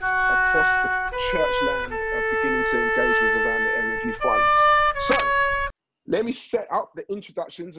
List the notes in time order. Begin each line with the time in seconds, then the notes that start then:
0.00 F#4
1.11 B4
1.90 A4
4.20 D5
4.94 C#5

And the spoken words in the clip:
across the church land are beginning to engage with around the area of youth violence. So let me set up the introductions.